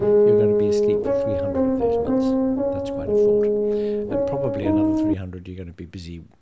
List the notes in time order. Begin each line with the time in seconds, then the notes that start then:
0.00 G#3
1.04 C#4
1.54 C4
1.79 A#3
2.06 C4
2.56 C#4
3.06 G#3
4.10 C#4
4.64 D#4